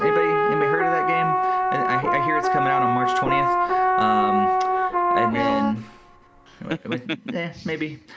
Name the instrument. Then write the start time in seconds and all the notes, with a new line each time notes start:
trombone
0.00 G#4
0.79 F#4
2.05 F4
2.43 F#4
3.27 F4
3.69 F#4
4.92 F4
5.32 C#4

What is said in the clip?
Anybody anybody heard of that game? I, I hear it's coming out on March 20th. Um, and then. eh, maybe.